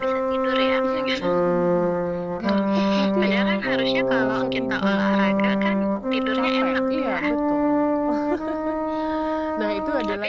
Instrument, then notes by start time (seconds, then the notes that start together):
bassoon
0.00 C4
1.21 F3
2.42 G3
3.62 C3
4.79 G3
6.01 C4
7.19 D4
8.37 D#4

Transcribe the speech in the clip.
bisa tidur ya? iya bener bener bener. Ngantuk tapi Padahal kan harusnya kalau kita tidur, iya olahraga benar. kan tidurnya capek. enak iya ya. betul. Nah itu adalah